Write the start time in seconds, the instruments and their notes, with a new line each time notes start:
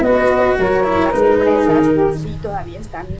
0.00 tuba B3, cello F#4, saxophone B4, flute D#5
0.58 tuba F#3, saxophone A#4, flute C#5
0.83 cello E4
1.10 tuba G#3, cello D#4, flute B4
1.40 saxophone G#4
1.64 tuba D#3, flute A#4
1.92 saxophone G4